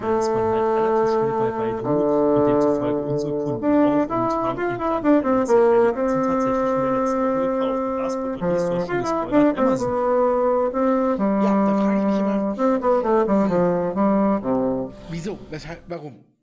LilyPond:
\new Staff \with { instrumentName = "bassoon" } { \time 4/4 \tempo 4 = 129 a1 | d2.~ d8. d'16~ | d'8. e'4 f'8 e'8 d'8 c'8 ais16~ | ais8. c'2.~ c'16~ |
c'2 f4 f'8 e'8 | d'8 c'8 b2 c'4 | g2. c'8 b8 | a8 g8 f4 g4 c4 | }